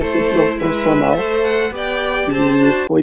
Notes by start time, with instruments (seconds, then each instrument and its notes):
0.00 cello A3, viola E4, violin A4 C5
0.56 cello G#3, violin B4 E5
1.13 cello A3, viola A4, violin C5
1.43 violin F#5
1.71 cello B3, viola G4, violin D5
1.77 violin G5
2.30 cello C4, violin C5 A5
2.59 cello D4, viola F#4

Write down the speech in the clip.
é ser profissional. E foi